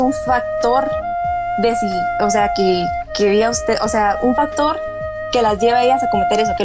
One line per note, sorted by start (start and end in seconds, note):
0.00 1.01 D#5
1.01 3.04 F5
3.06 5.57 D#5
5.57 6.59 F5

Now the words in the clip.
un factor de si, o sea, que, que usted, o sea, un factor que las lleva a ellas a cometer eso, que